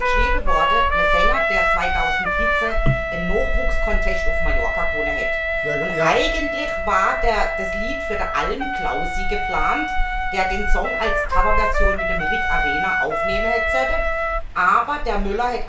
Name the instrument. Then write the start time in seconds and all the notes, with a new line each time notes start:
trumpet
0.00 B4
0.46 C#5
0.90 D5
1.33 E5
1.80 F#5
2.24 D5
2.70 E5
8.59 F#5
10.84 E5
11.04 D5
11.30 C5
11.73 D5
11.97 E5
12.19 F#5
13.09 E5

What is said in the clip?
geschrieben worden, ein Sänger, der 2013 einen Nachwuchskontest auf Mallorca gewonnen hat. Ja, Und ja. eigentlich war der, das Lied für den Alm Klausi geplant, der den Song als Coverversion mit dem Rick Arena aufnehmen hätte. Aber der Müller hat